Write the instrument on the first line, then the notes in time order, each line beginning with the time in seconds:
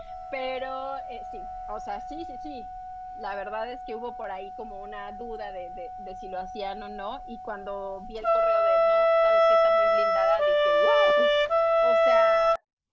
clarinet
0.00 F#5
8.23 E5
10.38 D5
11.48 E5